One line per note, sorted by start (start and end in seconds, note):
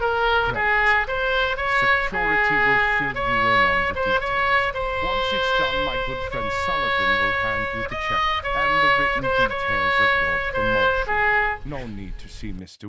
0.00 0.53 A#4
0.54 1.07 G#4
1.07 1.56 C5
1.56 2.09 C#5
2.12 3.14 G#4
3.14 3.93 C#5
3.95 4.20 C5
4.20 4.73 C#5
4.73 6.30 C5
6.30 7.88 C#5
7.90 8.43 D#5
8.43 9.22 C#5
9.22 9.48 C5
9.49 10.53 C#5
10.53 11.05 C5
11.06 11.59 G#4